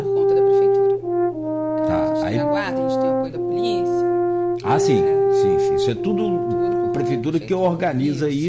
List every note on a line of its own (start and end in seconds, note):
0.00 0.99 G4
1.02 1.32 F4
1.32 2.30 D#4
2.30 2.63 D4
2.63 3.29 C4
3.33 4.62 F4
4.62 5.93 G4
5.95 7.27 F4